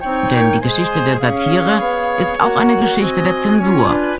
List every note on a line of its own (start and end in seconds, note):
0.00 0.33 C4
0.00 0.62 D#4
0.00 0.59 C#5
0.00 0.58 G5
0.34 0.61 A#3
0.58 1.20 G#3
0.58 2.41 G#4
0.58 1.20 C5
0.58 1.18 G#5
1.19 1.78 C#4
1.19 2.99 C#5
1.19 2.38 F5
1.78 2.38 B3
2.38 2.97 A#3
2.38 3.60 F#4
2.38 2.99 F#5
2.99 3.58 C4
2.99 3.58 D#5
2.99 4.17 G#5
3.58 3.86 C#4
3.58 4.18 F4
3.58 3.88 C#5
3.86 4.16 D4
3.86 4.18 B4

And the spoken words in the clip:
Denn die Geschichte der Satire ist auch eine Geschichte der Zensur